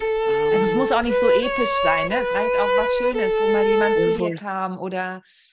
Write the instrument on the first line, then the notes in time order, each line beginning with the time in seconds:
violin
0.00 A4
1.07 B4
1.42 C#5
2.09 B4
3.13 A4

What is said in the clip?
also es ähm, muss auch nicht so episch sein, ne? Es reicht auch was Schönes, wo mal jemand zu dir kam oder,